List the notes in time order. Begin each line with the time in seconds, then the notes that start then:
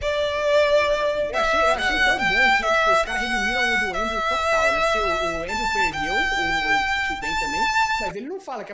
0.01 D5
1.33 E5
1.78 F#5
2.18 G5
2.62 E5
3.06 F#5
3.93 E5
5.48 A5
5.92 G5
7.21 A5